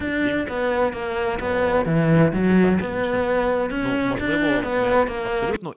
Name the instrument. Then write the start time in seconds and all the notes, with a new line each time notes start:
cello
0.00 D4
0.48 B3
0.92 A#3
1.39 B3
1.85 E3
2.32 F#3
2.80 B3
3.70 C#4
4.19 D4
4.63 B3
5.07 A#3